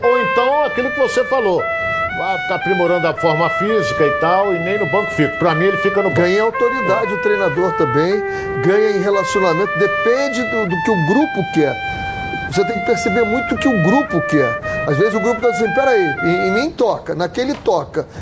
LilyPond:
\new Staff \with { instrumentName = "trumpet" } { \time 4/4 \tempo 4 = 115 c''4 d''2 e''4 | fis''4 g''8 fis''8 e''4 d''4~ | d''8 e''2 d''4 e''8~ | e''8 c''4 b'4 a'4 g'8~ |
g'4. c''4 d''4 e''8~ | e''8 a''4 g''2~ g''8 | f''2 dis''4 d''4 | dis''8 d''8 e''8 f''8 g''4 f''4 | }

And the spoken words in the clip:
Ou então aquilo que você falou. Tá aprimorando a forma física e tal, e nem no banco fica. Para mim, ele fica no banco. Ganha autoridade é. o treinador também, ganha em relacionamento, depende do, do que o grupo quer você tem que perceber muito o que o grupo quer. Às vezes o grupo está dizendo, peraí, em, em mim toca, naquele toca,